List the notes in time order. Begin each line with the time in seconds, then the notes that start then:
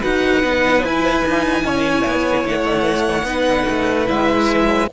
0.00 D#4 F#4 B4 F#5
0.41 B3 D#4
0.83 E4 G#5
1.25 D#4
1.64 C#4 C#5
2.06 B3
2.44 A3 F#5
3.23 B3 D#4 B4
3.68 A3
4.05 G#3 E4 E5